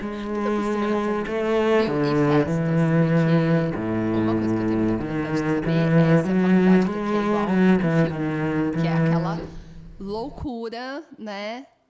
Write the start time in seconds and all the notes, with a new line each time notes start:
0.00 G#3
1.26 A3
1.87 D3
2.46 E3
3.75 A2
4.99 D#3
5.65 E3
6.24 F#3
6.86 G#3
7.48 F#3
7.82 E3
8.10 D#3
8.74 E3